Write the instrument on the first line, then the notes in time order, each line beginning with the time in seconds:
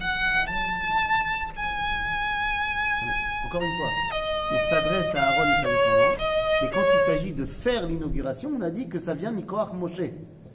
violin
0.00 F#5
0.47 A5
1.55 G#5
3.59 A#5
4.10 D#5
5.15 F5
5.64 C#5
6.18 D#5
6.72 C#5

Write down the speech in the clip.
à Aaron et à sa descendance. Non, mais encore une fois, on s'adresse à Aaron et sa descendance, mais quand il s'agit de faire l'inauguration, on a dit que ça vient Mikoach Moshe.